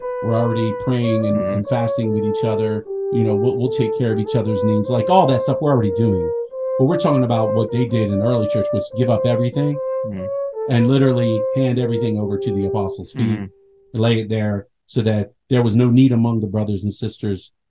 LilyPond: \new Staff \with { instrumentName = "horn" } { \time 4/4 \tempo 4 = 148 b'2~ b'8 cis''8 d''4 | cis''4 a'2 g'4~ | g'4 a'4 g'8 a'8 b'4 | c''2 ais'2 |
c''4 d''4 c''4 ais'8 c''8 | d''2 c''4. b'8 | c''4 cis''4 a'8 b'8 c''4~ | c''4 ais'4 g'2 | }